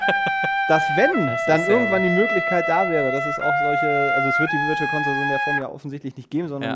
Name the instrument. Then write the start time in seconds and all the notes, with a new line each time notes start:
trumpet
0.00 G5
1.13 E5
3.40 F5
4.46 G#5